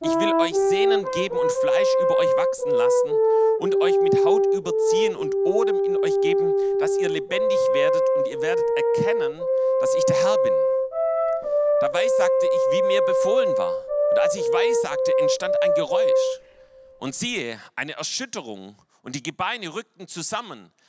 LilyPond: \new Staff \with { instrumentName = "horn" } { \time 4/4 \tempo 4 = 117 e'4 g'4 c''8 b'8 c''4~ | c''4 b'4 a'4 g'4~ | g'4 a'4 g'2~ | g'2~ g'16 c''4.~ c''16~ |
c''16 ais'2 c''4.~ c''16~ | c''4~ c''16 e''4 d''4 c''8.~ | c''2. d''4 | ais'4 c''4 d''4 c''4 | }